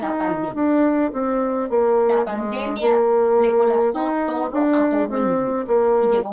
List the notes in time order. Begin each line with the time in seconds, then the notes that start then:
0.00 D#4
0.55 D4
1.13 C4
1.69 A#3
2.26 G#3
2.80 A#3
3.93 D#4
4.52 D4
5.09 C4
5.67 A#3